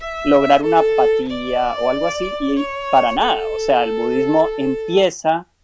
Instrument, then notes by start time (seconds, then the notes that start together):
violin
0.00 E5
0.62 A4
1.29 D5
2.56 C#5
3.19 A4